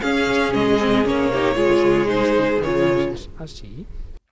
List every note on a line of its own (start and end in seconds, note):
0.00 0.80 C#4
0.00 0.54 C#4
0.00 1.30 G#4
0.00 0.53 F5
0.53 1.05 G#3
0.53 1.06 D#5
0.80 1.03 C4
1.03 1.55 A#3
1.03 1.30 C#4
1.03 2.08 C#5
1.32 1.55 D#4
1.32 1.56 G4
1.55 2.60 G#3
1.55 2.06 F4
1.55 3.13 G#4
2.06 2.58 D#4
2.06 2.60 C5
2.60 3.12 C#3
2.60 3.17 F4
2.60 3.15 C#5